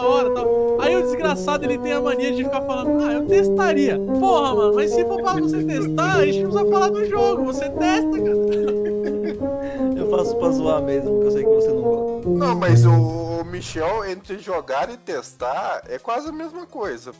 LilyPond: \new Staff \with { instrumentName = "tuba" } { \time 4/4 \tempo 4 = 147 b4 ais4 b4 fis4 | b2 cis'4 d'4 | g2 c'8 ais8 gis4 | ais4 dis2 g4 |
gis4. ais8 c'8 cis'8 dis'4 | gis2. cis'4 | c'8 gis8 ais8 c'8 cis'4 gis4 | a4 ais4 f4 ais,4 | }